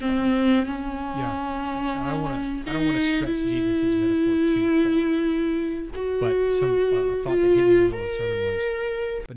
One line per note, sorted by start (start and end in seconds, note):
0.00 0.66 C4
0.66 2.63 C#4
2.66 3.25 D#4
3.25 5.89 E4
5.95 7.27 F#4
7.27 7.92 F4
7.92 9.24 A#4